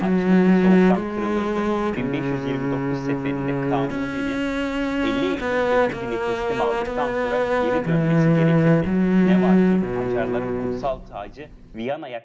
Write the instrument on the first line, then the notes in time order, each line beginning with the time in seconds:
cello
0.00 F#3
0.95 G#3
1.96 C#3
3.90 C#4
5.40 B3
5.92 A#3
6.85 B3
7.85 E3
8.85 F#3
9.82 B2